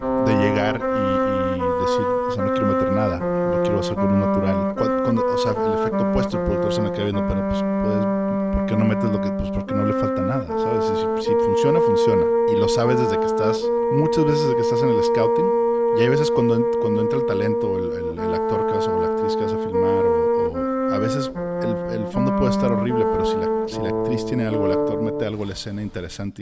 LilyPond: \new Staff \with { instrumentName = "bassoon" } { \time 4/4 \tempo 4 = 76 c4 c'4 b4 c'4 | f4 g4 c'8 b8 a8 g8 | f4 g2.~ | g16 c'4 a4 ais4.~ ais16~ |
ais16 a4 ais2~ ais8.~ | ais2. a4~ | a4 ais4 c'4 f4 | g4 a4 a,4 d4 | }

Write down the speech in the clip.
de llegar y, decir, o sea, no quiero meter nada, lo quiero hacer con un natural. Cuando, o sea, el efecto opuesto, el productor se me queda viendo, pero pues puedes, ¿por qué no metes lo que, pues porque no le falta nada, ¿sabes? Si, si, funciona, funciona. Y lo sabes desde que estás, muchas veces desde que estás en el scouting. Y hay veces cuando, cuando entra el talento, el, el, actor que vas, o la actriz que vas a filmar, o, a veces el, el, fondo puede estar horrible, pero si la, si la actriz tiene algo, el actor mete algo a la escena interesante